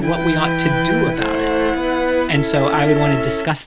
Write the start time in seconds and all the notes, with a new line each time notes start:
0.00 E3 E4 B4 G5
1.14 A3 C5 F#5
1.74 B3 B4
2.31 C#4 A4 E5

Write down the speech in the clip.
what we ought to do about it. And so I would want to discuss